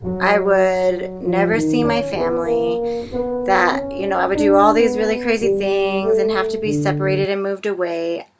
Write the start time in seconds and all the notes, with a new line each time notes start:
0.03 F#3
1.24 F3
1.52 D#3
1.84 C#4
2.17 B3
2.44 A#3
3.12 B3
3.71 C#4
4.34 D4
4.78 B3
5.41 G3
6.03 A3
6.65 D3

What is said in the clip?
I would never see my family, that you know, I would do all these really crazy things and have to be separated and moved away.